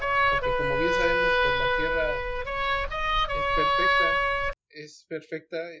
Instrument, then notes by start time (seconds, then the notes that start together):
oboe
0.00 C#5
0.41 B4
2.45 C#5
2.90 D#5
3.28 C#5